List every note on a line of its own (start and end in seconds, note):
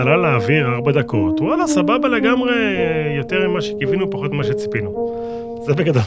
0.00 1.09 A#3
1.12 1.66 D#4
1.66 2.18 D4
2.18 2.73 C4
2.75 3.29 A#3
3.29 3.82 G#3
3.82 4.37 G3
4.40 4.93 G#3
4.93 6.02 A#3